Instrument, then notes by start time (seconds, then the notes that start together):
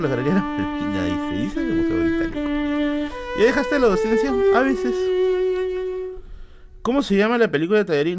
viola
0.00 D4
1.55 E4
2.34 D4
3.10 B4
3.90 A4
4.28 G4
4.63 F#4